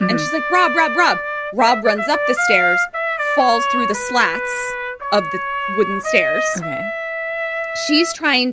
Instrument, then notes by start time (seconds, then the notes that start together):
trumpet
0.00 D5
1.58 E5
1.83 D5
1.97 E5
2.11 D5
2.36 F5
2.93 E5
3.17 D5
3.39 C#5
3.93 B4
5.00 C#5
6.03 D#5
6.61 E5